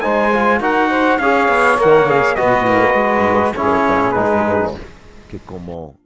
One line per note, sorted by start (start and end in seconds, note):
0.00 0.60 G#3
0.00 0.31 D#4
0.00 0.59 C5
0.00 0.59 G#5
0.33 0.61 F4
0.59 1.18 D#4
0.59 1.20 F#4
0.59 0.88 A#4
0.59 1.18 F#5
0.89 1.19 C5
1.18 1.48 C#4
1.18 1.78 G#4
1.18 2.36 C#5
1.18 1.77 F5
1.48 1.77 B3
1.77 2.36 A#3
1.77 2.07 A#4
1.77 2.10 F#5
2.07 2.36 G#4
2.07 2.35 F5
2.35 2.67 B3
2.35 3.54 F#4
2.35 3.55 B4
2.35 3.53 D#5
2.67 2.94 A#3
2.94 3.52 G#3
3.55 4.14 C#4
3.55 4.13 E4
3.55 4.74 G#4
3.55 4.11 C#5
4.11 4.74 G#3
4.11 4.72 D#4
4.11 4.69 B4